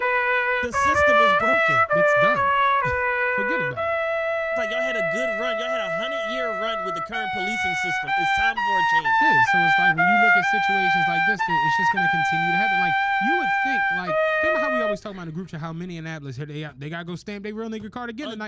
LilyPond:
\new Staff \with { instrumentName = "trumpet" } { \time 4/4 \tempo 4 = 128 b'4. cis''8 d''4 e''4 | d''4 cis''4 b'2 | e''1~ | e''2.~ e''16 fis''8.~ |
fis''4~ fis''16 g''4 ais''4 a''8.~ | a''16 g''4 f''4 g''4.~ g''16~ | g''16 a''16 ais''4 g''2~ g''8~ | g''2 dis''2 | }